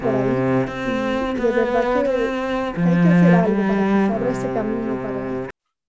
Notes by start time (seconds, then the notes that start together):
0.01 C3
0.67 C4
1.38 B3
2.05 C4
2.76 F3
3.44 G3
4.12 C3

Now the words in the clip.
por ahí y, de verdad que, que, hay que hacer algo para que se abra ese camino para,